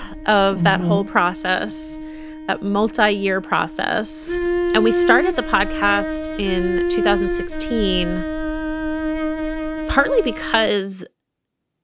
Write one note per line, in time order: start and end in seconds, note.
0.00 4.27 D#4
4.27 5.33 F4
5.33 6.40 D#4
6.44 7.49 F4
7.49 10.68 D#4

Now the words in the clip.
of that whole mm-hmm. process, that multi year process. And we started the podcast in 2016 partly because